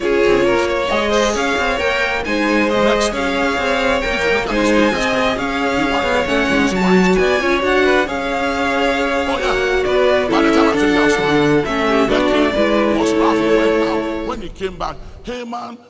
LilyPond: <<
  \new Staff \with { instrumentName = "violin" } { \time 4/4 \tempo 4 = 134 cis''2 dis''4 f''4 | g''4 gis''4 dis''4 f''4~ | f''4 g''4 gis''2 | f''2 fis''4 a''4 |
gis''4 fis''4 f''2~ | f''4 fis''4 d''4 e''4 | fis''2 e''4 d''4~ | d''4 cis''2. | }
  \new Staff \with { instrumentName = "violin" } { \time 4/4 gis'4 ais'8 cis''4 c''8 cis''4~ | cis''4 c''2 cis''4~ | cis''2 c''4 dis''4 | cis''1 |
d''8 cis''4 b'8 cis''2~ | cis''2 b'4 a'4~ | a'2~ a'8 g'8 fis'4 | b'4 a'2. | }
  \new Staff \with { instrumentName = "viola" } { \time 4/4 f'2 gis'2 | ais'4 dis'4 gis'2~ | gis'4 ais'4 dis'4 gis'4~ | gis'2 cis'4 fis'4~ |
fis'8 f'8 fis'4 gis'2~ | gis'4 fis'2 e'4 | d'2 cis'4 d'4 | e'1 | }
  \new Staff \with { instrumentName = "cello" } { \time 4/4 cis'8 c'8 ais4 gis4 cis'8 c'8 | ais4 gis2 cis'4 | c'4 ais4 gis4 c'4 | cis'4. b8 a8 gis8 fis4 |
b8 cis'8 d'4 cis'2~ | cis'4 ais4 b4 cis'4 | d'4 d4 a4 b8 a8 | gis4 a2. | }
>>